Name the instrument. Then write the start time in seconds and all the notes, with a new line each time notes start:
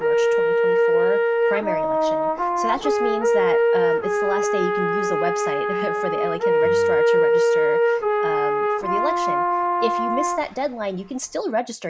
trombone
0.00 A#4
1.61 D#4
2.37 F4
2.83 G#4
3.21 A#4
4.01 G#4
6.40 A#4
8.01 G#4
8.82 F4